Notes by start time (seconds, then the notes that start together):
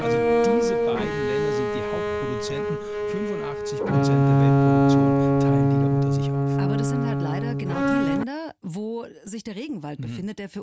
0.00 A#3
0.98 G#3
3.89 C#3
7.72 C#4